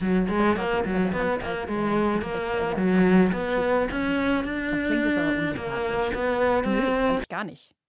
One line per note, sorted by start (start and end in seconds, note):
0.01 0.28 F#3
0.28 0.56 G#3
0.56 0.84 A#3
0.85 1.12 F#3
1.12 1.40 B3
1.40 1.67 A#3
1.67 2.21 G#3
2.21 2.76 A#3
2.76 3.31 F#3
3.32 3.87 B3
3.91 4.44 C#4
4.44 5.55 D4
5.56 6.11 A#3
6.14 6.64 B3
6.64 7.19 C4